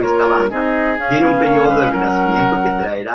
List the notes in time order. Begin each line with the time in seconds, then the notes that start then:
0.00 A#3 F4 A#4 C#5
0.49 C4 D#4 G#4 D#5
0.97 C#4 F5
1.21 B3
1.44 A#3 C#5
1.68 G#3 B4
1.92 F#3 A#4 F#5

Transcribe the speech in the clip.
esta banda. Viene un periodo de renacimiento que traerá